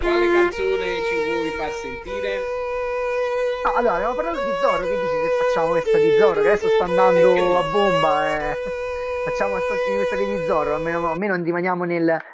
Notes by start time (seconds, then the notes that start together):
0.02 F4
0.51 A#4
2.06 B4
4.33 C#5
4.83 B4
5.85 A4
6.34 G#4
6.60 A4
6.87 B4
7.37 C#5
8.40 B4